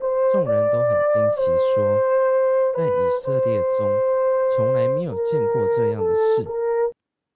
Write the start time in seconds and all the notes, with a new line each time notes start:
0.00 C5
0.45 D5
1.36 C5
2.74 B4
3.23 C5
5.08 A#4
5.97 A4
6.45 A#4